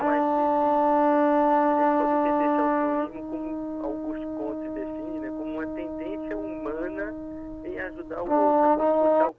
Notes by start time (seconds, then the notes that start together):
0.00 D4
3.08 D#4
8.26 D4
8.77 D#4